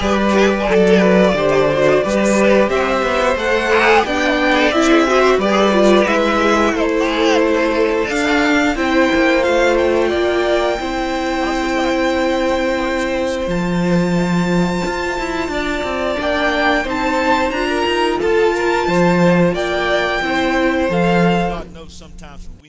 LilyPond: <<
  \new Staff \with { instrumentName = "violin" } { \time 4/4 \tempo 4 = 89 d''1 | e''4 fis''4 g''4 e''4 | d''4 e''4 c''2 | f''4 g''4 f''8 g''4.~ |
g''1 | a''1 | g''4 a''4 ais''4 a''4~ | a''4 g''2 f''4 | }
  \new Staff \with { instrumentName = "violin" } { \time 4/4 b'4 a'8 b'8 c''4 b'4 | c''2 d''4. c''8 | b'2 a'2~ | a'4 c''2 d''4 |
c''1~ | c''2. d''4~ | d''4 c''4~ c''16 ais'8. a'8 ais'8 | c''4 d''4 c''2 | }
  \new Staff \with { instrumentName = "viola" } { \time 4/4 g'4 a'4 g'8 fis'8 g'4~ | g'4 a'4 d'4 e'8 fis'8 | g'8 f'8 e'2. | d'4 e'4 f'2 |
e'1 | f'1 | d'4 dis'4 f'2~ | f'2 e'4 a'4 | }
  \new Staff \with { instrumentName = "cello" } { \time 4/4 g4 fis4 d4 g4 | c'8 b8 a4 b4 c'4 | g4 gis4 a2 | d'4 c'8 ais8 a4 ais4 |
c'1 | f2 f'8 e'8 d'8 c'8 | ais4 c'4 d'8 dis'8 f'4 | f4 ais4 c'4 f4 | }
>>